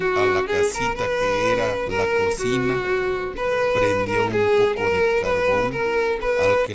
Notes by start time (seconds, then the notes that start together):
0.00 F#4
0.47 G#4
0.73 A#4
0.95 B4
1.89 A#4
2.38 F#4
3.36 B4
4.06 A#4
4.32 G#4
4.76 A#4
5.23 B4
5.71 A#4
6.21 B4